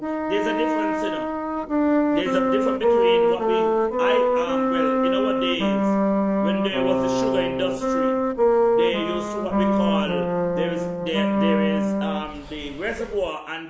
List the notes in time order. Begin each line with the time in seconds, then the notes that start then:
0.00 D#4
1.68 D4
2.23 C4
2.81 A#3
3.38 A3
3.90 B3
4.45 C4
5.59 G3
6.71 C3
7.79 C4
8.36 A#3
8.91 G#3
9.50 G3
10.05 F3
11.12 G3